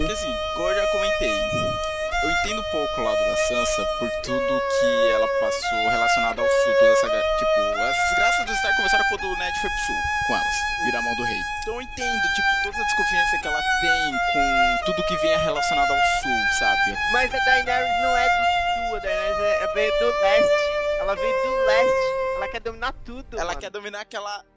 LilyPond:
\new Staff \with { instrumentName = "violin" } { \time 4/4 \tempo 4 = 85 dis''2. f''8 dis''8~ | dis''2 cis''2 | f''4 cis''4 dis''4 f''4 | g''4 gis''2.~ |
gis''4 g''4 gis''4 fis''4 | f''4 dis''4 f''4 g''4 | gis''8 g''8 f''2 dis''4 | d''2 c''2 | }